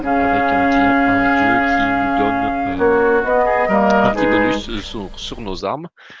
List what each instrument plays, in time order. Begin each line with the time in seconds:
0.00 bassoon C#3, clarinet C#4, oboe G#4, flute F5
2.77 bassoon A#3, oboe F#4, flute C#5
3.23 bassoon B3, clarinet B3, flute D#5
3.44 oboe G#4
3.68 bassoon G3, clarinet A#3, oboe A#4
4.12 bassoon G#3, clarinet D#4, oboe G#4, flute B4